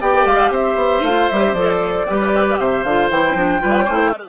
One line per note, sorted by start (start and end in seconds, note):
0.00 0.25 B3
0.00 1.03 G4
0.00 0.51 D5
0.00 0.26 G5
0.25 0.50 G#3
0.25 0.52 F5
0.50 0.75 C4
0.50 2.06 C5
0.50 1.04 E5
0.75 1.01 B3
1.02 1.28 A3
1.02 1.31 F4
1.02 1.29 F5
1.29 1.53 G3
1.29 1.56 G4
1.29 1.54 E5
1.53 2.04 F3
1.53 2.08 A4
1.53 2.57 D5
2.08 2.58 G3
2.08 2.86 G4
2.08 2.59 B4
2.58 2.84 C3
2.58 3.62 C5
2.58 2.83 E5
2.83 3.09 D3
2.83 3.11 F4
2.83 3.09 F5
3.10 3.34 E3
3.10 3.36 E4
3.10 4.13 G5
3.34 3.59 F3
3.34 3.59 D4
3.59 3.88 G3
3.59 3.85 F4
3.59 3.84 B4
3.84 4.13 A3
3.84 4.10 C5
3.90 4.13 E4